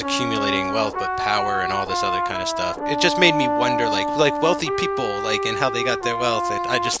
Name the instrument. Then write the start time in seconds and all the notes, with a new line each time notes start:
trombone
0.00 C#4
0.94 F#4
1.88 F4
2.31 E4
2.78 D4
4.65 G4
6.01 F4